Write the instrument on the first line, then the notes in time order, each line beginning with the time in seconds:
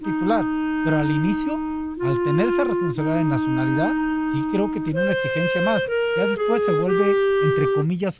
clarinet
0.00 D#4
1.97 F4
2.95 D#4
4.92 C5
5.88 A#4
6.36 G#4
6.86 G4